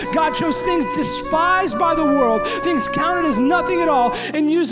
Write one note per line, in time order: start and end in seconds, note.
0.02 1.23 B4
1.23 1.65 C#5
1.70 2.48 D5
2.48 3.32 C#5
3.32 4.15 B4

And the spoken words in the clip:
God chose things despised by the world, things counted as nothing at all, and used